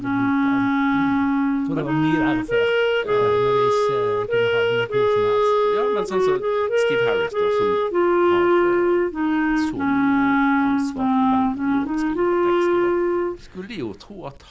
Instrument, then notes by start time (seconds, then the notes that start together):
clarinet
0.00 C#4
1.83 D#4
2.48 A#4
3.05 G#4
4.27 A#4
4.89 G#4
6.07 F#4
6.39 G#4
6.69 A#4
7.31 G#4
7.91 F4
9.10 D#4
9.75 C#4
10.94 C4
11.54 C#4
11.85 D#4
12.14 F4